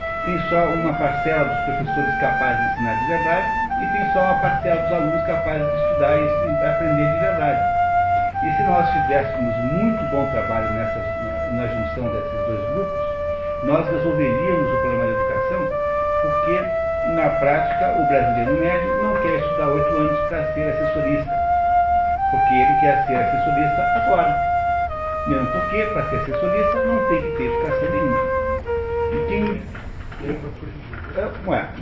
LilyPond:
\new Staff \with { instrumentName = "flute" } { \time 4/4 \tempo 4 = 65 e''4 f''4 g''4 a''4 | g''4 e''4 d''4 e''4 | f''4 g''4 e''2~ | e''4 d''2 c''4~ |
c''4 d''4 e''4 f''4 | c''4 d''4 dis''4 f''4 | g''4 f''2 dis''4~ | dis''8 d''8 c''8 ais'8 c''4 ais'4 | }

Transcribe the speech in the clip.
tem só uma parcela dos professores capazes de ensinar de verdade e tem só uma parcela dos alunos capazes de estudar e aprender de verdade. E se nós fizéssemos muito bom trabalho nessa, na, na junção desses dois grupos, nós resolveríamos o problema da educação, porque, na prática, o brasileiro médio não quer estudar oito anos para ser assessorista, porque ele quer ser assessorista agora. Mesmo porque, para ser assessorista, não tem que ter educação nenhuma. E quem. É,